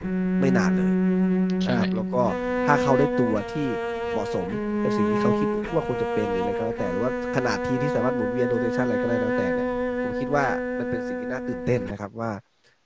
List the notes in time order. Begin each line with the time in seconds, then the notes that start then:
0.03 F#3
2.28 B3
3.37 A#3
4.51 G#3
5.66 A#3
6.77 B3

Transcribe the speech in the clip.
ไม่นานเลยใช่นะครับ แล้วก็ถ้าเขาได้ตัวที่เหมาะสมกับสิ่งที่เขาคิดว่าควรจะเป็นหรืออะไรก็แล้วแต่ หรือว่าขนาดทีมที่สามารถหมุนเวียนโรเตชันอะไรก็ได้แล้วแต่เนี่ยผมคิดว่ามันเป็นสิ่งที่น่าตื่นเต้นนะครับว่า